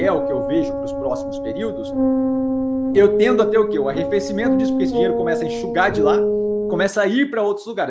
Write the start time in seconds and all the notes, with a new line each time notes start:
0.00 C#4
1.95 C4
2.95 G#3
3.93 C#4
4.42 C4
4.91 A#3
5.90 G#3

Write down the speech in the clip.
é o que eu vejo para os próximos períodos, eu tendo a ter o quê? O arrefecimento disso, porque esse dinheiro começa a enxugar de lá, começa a ir para outros lugares.